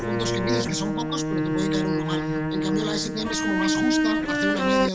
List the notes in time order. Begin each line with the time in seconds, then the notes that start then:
0.00 A#2
0.66 D#3
3.25 D#4
4.26 D4
4.58 C4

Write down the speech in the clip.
puntos que mides, que son pocos, pero te puede caer uno mal. En cambio, la STM es como más justa, hace una media